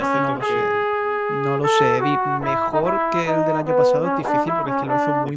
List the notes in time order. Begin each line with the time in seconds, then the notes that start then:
0.00 C#4
0.41 G#4
1.63 A4
2.00 F#4
2.43 E4
2.72 D#4
2.85 E4
3.25 D#4
3.65 B3
4.02 C#4
4.27 D4
4.47 E4
4.66 C#4
4.87 D4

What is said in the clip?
este no Tour? Lo sé. No lo sé, Eddie. Mejor que el del año pasado es difícil porque es que lo hizo muy,